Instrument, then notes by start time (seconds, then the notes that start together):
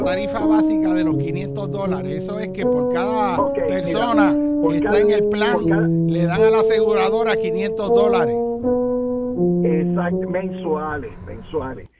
tuba
0.00 C#4
0.39 D#4
1.10 C#3
1.84 F#3
2.60 B3
3.36 C#4
4.10 D4
4.86 G#3
5.61 E3
6.35 A3
7.86 A#3
8.63 B3
9.36 F3
10.09 F#3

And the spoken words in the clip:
tarifa básica de los 500 dólares? Eso es que por cada persona que está en el plan le dan a la aseguradora 500 dólares. Exacto, mensuales, mensuales.